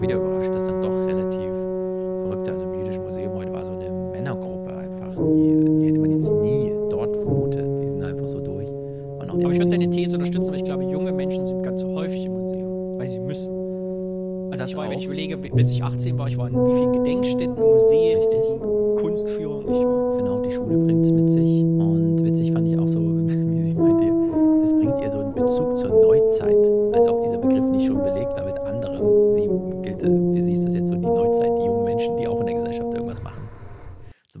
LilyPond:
\new Staff \with { instrumentName = "tuba" } { \time 4/4 \tempo 4 = 58 fis1~ | fis4 dis4 gis4 cis4~ | cis4 f4 fis2~ | fis2. b,4 |
b4 a4 gis4 b4 | e2. e'8 dis'8 | cis'8 b8 a8 gis8 ais8 c'8 cis'4 | gis8 fis8 f4 ais2 | }